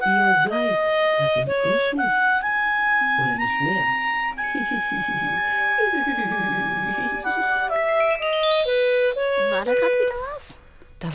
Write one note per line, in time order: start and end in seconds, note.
0.00 0.48 F#5
0.49 1.45 D#5
1.46 1.94 C#5
1.97 2.42 F#5
2.42 3.38 G#5
3.38 4.34 A#5
4.36 7.23 G#5
7.23 7.69 F#5
7.69 8.17 E5
8.19 8.65 D#5
8.65 9.13 B4
9.15 9.63 C#5
9.65 10.13 B4